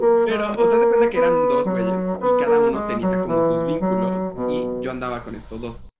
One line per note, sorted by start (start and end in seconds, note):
0.00 0.27 A#3
0.29 0.56 G#3
0.56 1.10 A#3
1.14 1.64 B3
1.64 2.18 F#3
2.20 2.45 B3
2.45 2.72 A#3
2.72 2.99 G#3
3.01 3.26 F#3
3.26 3.80 E3
3.80 4.33 F#3
4.33 4.87 B2